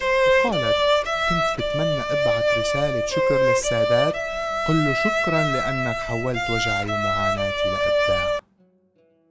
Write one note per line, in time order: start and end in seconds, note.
0.00 0.49 C5
0.52 1.04 D5
1.05 1.57 E5
1.58 3.10 D5
3.10 3.62 C5
3.63 4.13 D5
4.13 6.33 E5
6.33 6.84 F5
6.87 7.37 E5
7.37 8.39 D5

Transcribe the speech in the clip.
وقالت كنت بتمنى ابعت رسالة شكر للسادات قل له شكرا لأنك حولت وجعي ومعاناتي لإبداع.